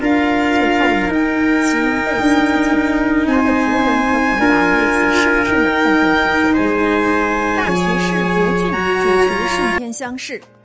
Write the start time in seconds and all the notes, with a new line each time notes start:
0.00 D4 F4 A#4 F5
1.07 D#4 G5
2.19 D4
3.26 C4 C5 G#5
4.38 D4 F4 A#4
5.45 D#4 G5
6.53 G#3 C5 G#5
7.64 F3 G#4 C#5
8.72 F#3 F#4 A#5
9.28 F4